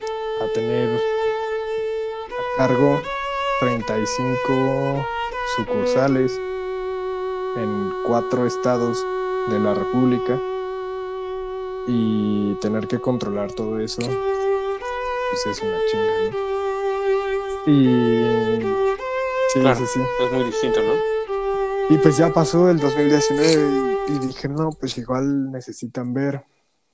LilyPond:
\new Staff \with { instrumentName = "violin" } { \time 4/4 \tempo 4 = 79 a'2. b'4 | cis''4 b'4. ais'8 b'8 b8 | fis'1~ | fis'1~ |
fis'2~ fis'8 g'4 b'8~ | b'8 a'4 g'2 a'8~ | a'8 g'8 c''4 b'4 a'4 | g'2 a'4 g'4 | }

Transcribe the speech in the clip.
a tener a cargo 35 sucursales en cuatro estados de la República y tener que controlar todo eso, pues es una chinga, ¿no? Y sí, Claro. sí, sí. Es muy distinto, ¿no? Y pues ya pasó el 2019 y, y dije, no, pues igual necesitan ver